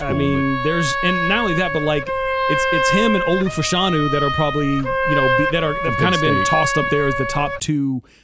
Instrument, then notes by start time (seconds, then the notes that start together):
oboe
0.00 C#5
2.06 C5
3.45 D#5
4.84 C5
5.53 C#5